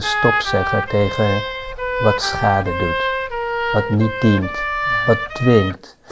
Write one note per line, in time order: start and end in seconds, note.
0.02 0.44 G#4
0.44 0.86 G4
0.86 1.75 C5
1.77 2.21 B4
2.21 2.65 G4
2.65 3.30 C5
3.30 3.96 A#4
3.99 4.41 C5
4.41 5.29 D5
5.29 5.73 D#5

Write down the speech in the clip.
stop zeggen tegen wat schade doet, wat niet dient, wat dwingt,